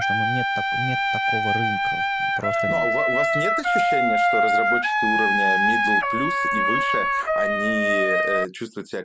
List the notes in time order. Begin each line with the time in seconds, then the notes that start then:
0.00 G5
2.43 E5
3.63 F5
4.83 G#5
6.02 C#5
7.26 D#5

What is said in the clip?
что ну, нет, так, нет такого рынка, просто ну, а нет. у вас нет ощущения, что разработчики уровня middle plus и выше, они э, чувствуют себя